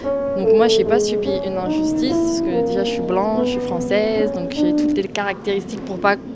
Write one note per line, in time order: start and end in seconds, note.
0.03 0.42 C#4
0.42 0.84 A3
0.84 1.24 G#3
1.24 1.65 C#4
1.65 2.07 D#4
2.09 2.51 E4
2.51 3.34 A#3
3.34 4.16 B3
4.16 4.55 C#4
4.55 4.97 D4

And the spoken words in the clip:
Donc moi, je n'ai pas subi une injustice parce que déjà, je suis blanche, je suis française, donc j'ai toutes les caractéristiques pour, pas,